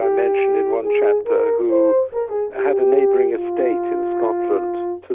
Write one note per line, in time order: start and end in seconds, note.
0.00 0.82 G4
0.82 1.24 G#4
1.25 1.67 A#4
1.69 2.11 C5
2.12 2.28 A#4
2.28 2.49 G#4
2.54 3.34 G4
3.34 5.01 F4